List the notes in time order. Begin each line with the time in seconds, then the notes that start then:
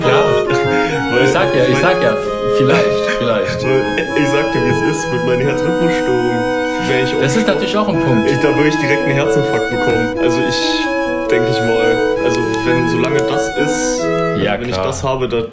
0.00 G#3 G#4 B4 D#5
0.22 F#4 A#4
0.44 C#4 F4 G#4 F5
0.64 C4 D#4
0.89 A#3 C#4 A#4 F#5
1.13 D#4 C5
1.34 C#3 F4 C#5 G#5
1.56 D#3 F#4
1.80 F3 G#4
2.02 F#3
2.24 G#3 C5 D#5
3.60 D#4 G#5
4.05 C#4 E4 C#5
4.52 G#3 B4
4.72 A4
4.94 E3 B4
5.38 B3 D#4 F#5
7.90 E4 G#5
8.36 D#4
8.80 C#4 C#5
9.00 B3
9.23 A3 F#5
9.69 B3 D#4 B4
10.14 E4 G#5
10.61 D#4
10.83 C#4 C#5
11.05 B3
11.25 A3 F#5
11.72 B3 D#4 B4
11.95 A3
12.15 G#3 E4 G#5
12.40 F#3 A4
12.63 E3 B4
12.85 G#4
13.07 A3 C#5 F#5
13.52 B3 D#4 B4
13.97 E3 G#4 E5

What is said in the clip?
klar. Mal, ich sag ja, ich, mein, sag ja, vielleicht, vielleicht. Ich sag dir, wie es ist, mit meiner Herzrhythmusstörung wäre ich Das ist natürlich auch ein Punkt. Ich, da würde ich direkt einen Herzinfarkt bekommen. Also ich denke ich mal, also wenn, solange das ist, also ja, wenn klar. ich das habe, da,